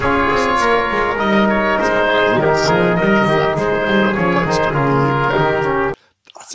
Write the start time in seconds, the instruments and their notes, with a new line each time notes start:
0.00 double bass C#4, trombone F4, trumpet G#4, oboe C#5
0.30 double bass C4
0.60 double bass A#3, trumpet A#4
0.91 double bass G#3
1.16 double bass G3, trombone D#4, oboe D#5
1.49 oboe C#5
1.80 double bass G#3, oboe C5
2.07 trumpet G#4
2.36 double bass D#3, trumpet G4, oboe A#4
2.68 double bass F3, trumpet G#4
2.96 double bass G3, trumpet A#4, oboe D#5
3.25 double bass D#3, trumpet G4
3.55 double bass G#3, trumpet G#4, oboe C5
3.85 double bass G3
4.15 double bass F3, trombone C#4, oboe C#5
4.45 double bass D#3, trombone D#4, oboe C5
4.73 double bass C#3, trombone F4, oboe A#4
5.34 double bass D#3, trombone D#4, trumpet G4
5.63 trombone C#4